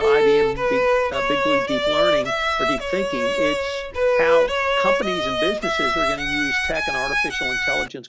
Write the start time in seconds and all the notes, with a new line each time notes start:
0.00 A4
0.56 B4
1.12 C#5
1.67 D5
2.25 E5
2.79 C#5
3.94 B4
4.48 C#5
5.02 D#5
5.62 E5
6.17 F#5
6.74 G#5
7.30 F#5